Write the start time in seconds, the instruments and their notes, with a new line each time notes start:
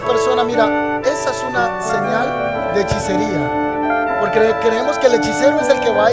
0.00 tuba A3, trombone E4, horn A4, trumpet C#5
0.51 trombone D4, tuba D4, trumpet F#5
1.02 tuba C#4, trombone E4, trumpet A5
1.52 tuba F#3, trombone F#4, horn D5
2.02 tuba B3, trumpet G5
2.53 tuba C#4, trombone E4, horn A4
3.02 trombone D4, tuba D4, trumpet F#5
3.81 trumpet G5
4.06 tuba C#4, trombone E4, trumpet A5
4.32 trombone D4
4.46 trombone E4
4.83 trumpet G5
5.07 trombone D4, tuba D4, trumpet F#5
5.57 tuba B3, horn B4, trumpet G5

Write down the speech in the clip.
persona, mira, esa es una señal de hechicería. Porque creemos que el hechicero es el que va